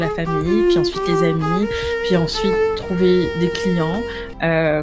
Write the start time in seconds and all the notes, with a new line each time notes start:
0.00 G#4
0.25 G4
0.45 F4
0.93 G4
1.41 G#4
1.62 A#4
2.34 A4
2.82 A#4